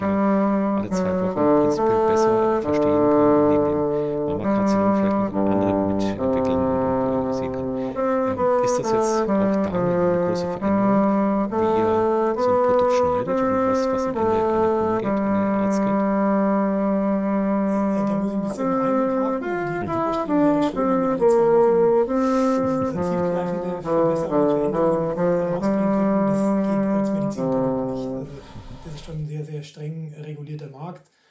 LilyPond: \new Staff \with { instrumentName = "bassoon" } { \time 4/4 \tempo 4 = 68 g4 fis8 d8 a4 d4~ | d4 g4 g,4 c4~ | c4 c'8 b8 a8 g8 f4 | g4 a4 b4 c'4 |
a4 g2.~ | g4 c'4 f'8 e'8 d'8 c'8 | ais4 c'4 f4 e8 d8 | e8 f8 g2 c4 | }